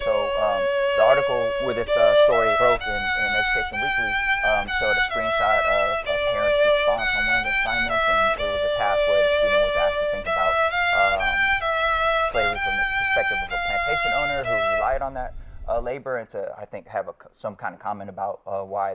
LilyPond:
\new Staff \with { instrumentName = "violin" } { \time 4/4 \tempo 4 = 129 cis''1 | d''4 e''4 fis''2 | g''2 fis''4 e''4~ | e''4 d''2 fis''4 |
g''8 fis''8 e''4 d''2~ | d''2 e''4 f''4 | g''4 e''4. f''8 g''4~ | g''4 f''2 e''4 | }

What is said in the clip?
So um, the article where this uh, story broke in, in Education Weekly um, showed a screenshot of a parent's response on one of the assignments, and it was a task where the student was asked to think about um, slavery from the perspective of a plantation owner who relied on that uh, labor and to, I think, have a, some kind of comment about uh, why